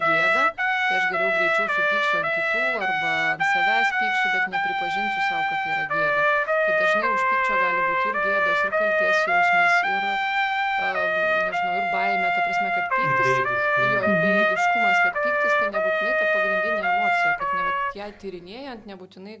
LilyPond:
\new Staff \with { instrumentName = "trumpet" } { \time 4/4 \tempo 4 = 107 e''4 fis''4 e''4 d''4 | e''4 fis''4 g''4 fis''4 | g''2~ g''8 d''4 dis''8~ | dis''8 c''2 d''4 dis''8~ |
dis''8 f''4 g''2 dis''8~ | dis''8 f''2~ f''8 c''4 | d''4 dis''4 f''4 d''4 | dis''2 f''4 cis''4 | }